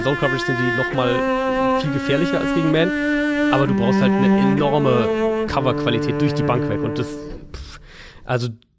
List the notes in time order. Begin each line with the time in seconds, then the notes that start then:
0.00 F4
0.94 C4
1.84 C#4
2.77 D4
3.66 G3
4.60 A3
5.47 D3